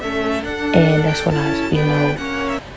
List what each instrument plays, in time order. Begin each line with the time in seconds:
0.00 cello A3, viola C#4, violin A4 E5
0.41 viola D4, cello D4, violin F#5
1.06 violin G5
1.30 cello C#4, viola E4, violin A5
1.72 cello B3, viola D4, violin B4 G5
2.16 cello A#3, viola C#4, violin C#5 F#5
2.48 violin E5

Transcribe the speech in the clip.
And that's when I, you know,